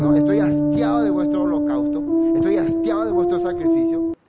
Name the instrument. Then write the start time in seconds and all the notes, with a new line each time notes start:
tuba
0.00 D4
2.07 E4
3.10 F4
3.61 E4